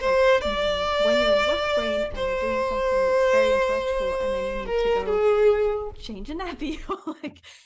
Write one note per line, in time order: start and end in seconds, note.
0.00 0.41 C5
0.41 2.10 D5
2.15 4.65 C5
4.65 5.05 A#4
5.05 5.90 G#4